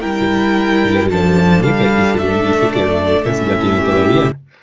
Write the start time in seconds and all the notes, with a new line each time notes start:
0.00 G3 E4 A#4 G5
1.10 F3 D4 A4 A5
1.62 G3 F5
2.18 A3 E5
2.73 D5
3.25 A2 C#4 E5
3.79 G4